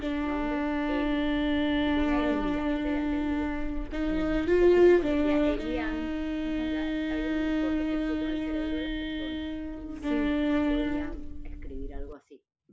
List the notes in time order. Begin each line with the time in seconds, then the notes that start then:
0.00 D4
3.91 D#4
4.47 F4
5.02 D4
5.58 D#4
10.02 D4